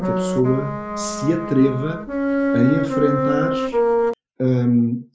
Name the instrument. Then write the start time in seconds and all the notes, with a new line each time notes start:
bassoon
0.00 F#3
0.43 G#3
2.06 C#4
2.88 C4
3.71 A#3